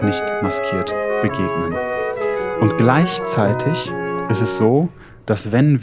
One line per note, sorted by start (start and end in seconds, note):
0.00 0.20 C4
0.00 1.08 G#4
0.00 0.44 D#5
0.00 0.42 F#5
0.20 0.42 G#3
0.42 0.87 C#4
0.42 0.87 C#5
0.42 0.85 E5
0.87 1.29 G#3
0.87 1.30 C5
0.87 1.28 D#5
1.08 1.27 F#4
1.27 1.72 C#3
1.27 1.70 E4
1.27 1.72 G#4
1.27 1.70 C#5
1.70 1.94 B3
1.70 2.18 F#4
1.70 3.01 B4
1.70 2.13 D#5
1.95 2.16 A3
2.15 2.37 G#3
2.15 3.00 G#4
2.15 2.36 E5
2.36 2.56 F#3
2.36 2.57 F#5
2.56 2.98 E3
2.56 3.44 C#5
3.00 3.43 F#3
3.00 3.21 F#4
3.00 3.45 A#4
3.21 3.42 E4
3.44 3.86 B2
3.44 3.87 D#4
3.44 3.85 F#4
3.44 3.85 B4
3.85 4.28 F3
3.85 4.72 C#4
3.85 4.28 G#4
3.85 4.28 C#5
4.28 4.74 F#3
4.28 4.72 F#4
4.28 4.71 A#4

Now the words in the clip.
nicht maskiert begegnen. Und gleichzeitig ist es so, dass wenn